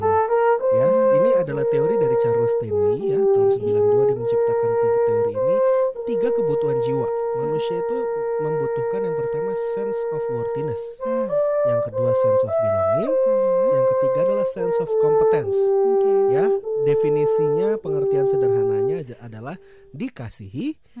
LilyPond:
\new Staff \with { instrumentName = "horn" } { \time 4/4 \tempo 4 = 101 a'8 ais'8 c''4. ais'4.~ | ais'8 gis'8 g'4 gis'4 ais'4~ | ais'4 c''4 ais'2~ | ais'1~ |
ais'2~ ais'8 c''8 d''4 | c''4 e''4 c''2~ | c''8 ais'8 a'4 g'2 | a'2 g'2 | }